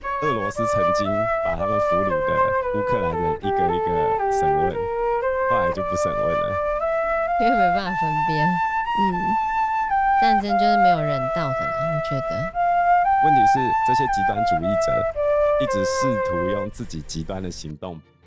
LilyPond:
\new Staff \with { instrumentName = "flute" } { \time 4/4 \tempo 4 = 115 cis''4 d''4 e''4 d''4 | c''4 b'4 a'8 g'8 a'4 | g'4 ais'4 c''4 d''4~ | d''4 e''4 f''4 a''4~ |
a''4 ais''8 a''4. g''4 | f''4 e''2. | f''4 g''4 a''4 g''8 f''8 | e''4 d''4 c''2 | }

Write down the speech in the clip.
俄罗斯曾经把他们俘虏的乌克兰人一个一个审问，后来就不审问了，因为没办法分辨。嗯，战争就是没有人道的啦，我觉得。问题是这些极端主义者一直试图用自己极端的行动，